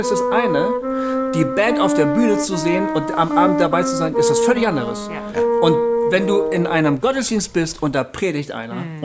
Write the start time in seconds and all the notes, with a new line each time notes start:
0.00 B3
0.80 C4
1.66 D4
2.49 D#4
3.28 D4
3.69 C4
4.13 A#3
4.52 G#3
5.33 A#3
6.14 D#3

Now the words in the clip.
ist das eine. Die Band auf der Bühne zu sehen und am Abend dabei zu sein, ist das völlig anderes. Ja. Ja. Und wenn du in einem Gottesdienst bist und da predigt einer Mhm.